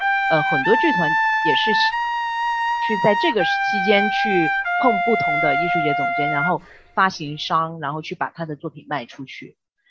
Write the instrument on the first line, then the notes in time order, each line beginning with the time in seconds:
trumpet
0.00 G5
0.63 A5
1.91 A#5
3.38 G5
4.64 F5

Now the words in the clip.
呃，很多剧团也是去在这个期间去碰不同的艺术节总监，然后发行商，然后去把他的作品卖出去。